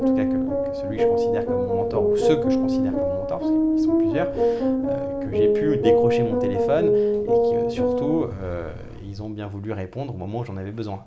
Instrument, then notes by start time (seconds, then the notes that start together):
tuba
0.00 C4
0.47 C#4
0.97 A#3
1.46 B3
1.68 A#3
1.93 G#3
2.20 A#3
2.43 C4
2.93 C#4
3.40 D#4
3.87 E4
4.11 C#4
4.37 A#3
4.59 C4
4.83 C#4
5.31 G#3
5.82 A#3
6.30 B3
6.54 A#3
6.77 G#3
7.27 A#3
7.77 B3